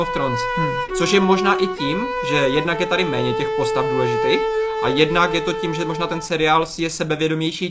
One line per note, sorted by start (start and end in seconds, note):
0.00 0.88 B4
0.88 1.77 F#4
1.77 2.67 B4
2.69 6.28 A4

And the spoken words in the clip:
of Thrones. Hmm. Což je možná i tím, že jednak je tady méně těch postav důležitých a jednak je to tím, že možná ten seriál si je sebevědomější